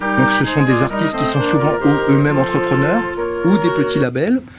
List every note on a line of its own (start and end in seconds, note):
0.00 0.43 G3
0.00 0.65 D#4
0.00 0.44 G4
0.00 0.43 A#4
0.43 0.88 G#3
0.43 0.89 G#4
0.43 0.67 C5
0.67 0.90 F4
0.67 0.89 D5
0.89 1.11 G3
0.89 1.12 D#4
0.89 1.11 A#4
0.89 1.33 D#5
1.11 1.34 A3
1.11 1.34 C4
1.11 1.57 C5
1.33 1.80 A#3
1.33 1.58 D4
1.33 1.78 D5
1.57 1.79 F4
1.57 2.24 A#4
1.79 2.25 D#3
1.79 2.24 G4
1.79 3.14 C5
2.27 3.15 F3
2.27 3.60 F4
2.27 3.17 A4
3.15 4.04 A#3
3.15 4.04 A#4
3.15 4.04 C#5
3.60 4.04 F#4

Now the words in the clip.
Donc ce sont des artistes qui sont souvent eux-mêmes entrepreneurs ou des petits labels